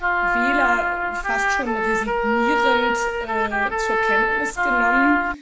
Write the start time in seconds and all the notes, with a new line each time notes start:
0.00 F4
1.23 G4
1.65 A4
2.05 A#4
3.27 A4
3.50 G4
3.69 A4
4.56 F4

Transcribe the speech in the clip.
Wähler fast schon resignierend äh, zur Kenntnis genommen